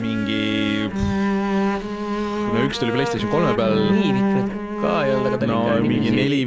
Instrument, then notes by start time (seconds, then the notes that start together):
cello
0.00 C#4
0.91 G3
1.81 G#3
2.72 A#3
3.18 G#3
3.58 G3
4.53 G#3
5.40 G#2